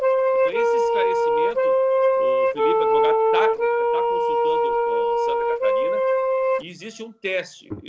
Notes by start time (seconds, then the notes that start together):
0.00 C5
0.51 A#4
1.54 C5
2.54 A4
3.57 A#4
5.59 C5